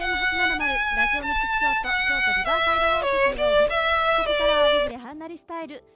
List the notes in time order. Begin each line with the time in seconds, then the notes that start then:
0.00 F#5
0.60 G#5
1.22 A5
1.83 F#5
2.44 E5
3.02 C#5
3.37 D5
3.69 E5
4.26 D5